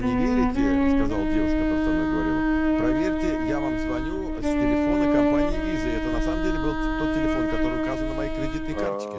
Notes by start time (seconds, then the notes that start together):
0.00 B3
0.55 C#4
1.09 D#4
4.41 D4
5.52 D#4